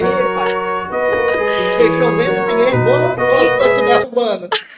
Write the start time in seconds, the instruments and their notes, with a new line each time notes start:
0.00 tuba F#3, trombone F#4, horn A#4, trumpet C#5
0.89 tuba B3, horn B4, trumpet D#5
1.13 tuba A#3
1.36 tuba G#3, trombone G#4
1.57 tuba F#3
1.79 tuba E3, trumpet C#5
2.25 tuba F#3, trombone F#4, horn A#4
2.47 trombone E4
2.70 tuba B2, trombone D#4, horn F#4, trumpet B4
3.17 tuba B3, trombone F#4, horn B4, trumpet D#5
3.38 tuba A#3
3.60 tuba G#3, trombone G#4, trumpet E5
3.81 trumpet D#5